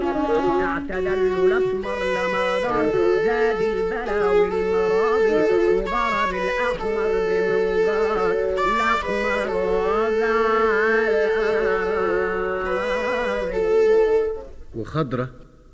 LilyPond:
\new Staff \with { instrumentName = "viola" } { \time 4/4 \tempo 4 = 133 cis'2 fis'2 | b'2 a'2~ | a'4 gis'4 a'2~ | a'4 cis''4 b'4 a'4~ |
a'2. d''4 | b'4 a'2.~ | a'1 | b'2 a'2 | }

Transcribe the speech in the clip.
اعتدل الاسمر لما دار. زاد البلا والمراضي. وضرب الأحمر بمنقار. الأحمر وضع الأراضي. وخضرة